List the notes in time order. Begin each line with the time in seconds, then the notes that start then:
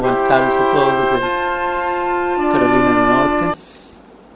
0.00 E4 G4 C5 G5
1.20 F4 A5
2.36 D4 D5